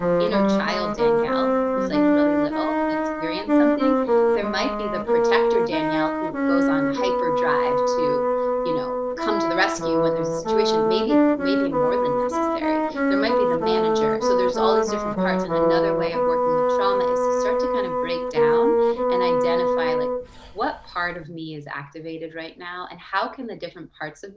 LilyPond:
\new Staff \with { instrumentName = "bassoon" } { \time 4/4 \tempo 4 = 95 f8 g8 gis8 ais8 c'4 d'4 | dis'4. d'8 c'8 ais8 gis4 | ais4 dis'4 cis'4 b4~ | b2~ b8 e'4 e8~ |
e8 a4 d'8 cis'8 b4 e'8 | dis'8 cis'8 b8 a4 b8 a8 gis8 | fis8 e4 b2~ b8~ | b4 ais4 b2 | }